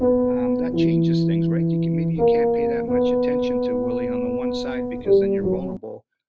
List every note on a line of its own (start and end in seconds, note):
0.00 0.72 B3
0.72 2.17 E3
2.18 2.87 A#3
2.87 5.04 B3
5.06 5.42 G3
5.43 5.77 F#3